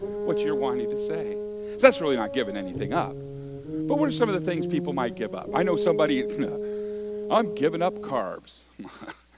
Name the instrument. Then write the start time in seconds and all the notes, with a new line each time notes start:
tuba
0.00 G#3
1.82 C#4
2.74 C#3
3.64 D#3
4.55 F3
4.98 F#3
5.46 G#3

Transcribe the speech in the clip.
what you're wanting to say. So that's really not giving anything up. But what are some of the things people might give up? I know somebody, I'm giving up carbs.